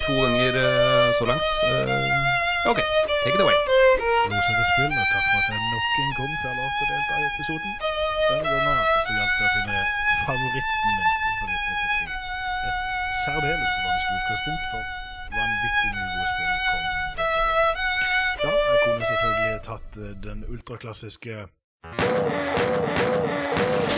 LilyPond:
\new Staff \with { instrumentName = "violin" } { \time 4/4 \tempo 4 = 98 dis''4 d''4 dis''4 f''4~ | f''8 dis''8 d''4 c''8 ais'8 f''4 | g''4 ais''4 gis''2~ | gis''8. dis''4 e''4 fis''4 gis''16~ |
gis''8. a''2 gis''4 fis''16~ | fis''1~ | fis''4 gis''4 fis''2 | e''4 fis''4 d''4 e''4 | }